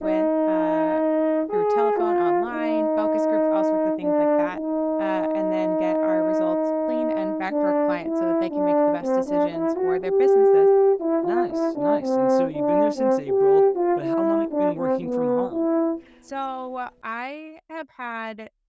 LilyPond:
\new Staff \with { instrumentName = "horn" } { \time 4/4 \tempo 4 = 120 dis'2. gis'4 | f'4 dis'2. | d'4 dis'2.~ | dis'2. d'4 |
e'4 d'4 c'8 d'8 e'8 fis'8 | g'2 e'8 f'8 e'8 d'8 | c'4 d'4 c'8 g'4 f'8 | e'4 d'8 c'8 b4 e'4 | }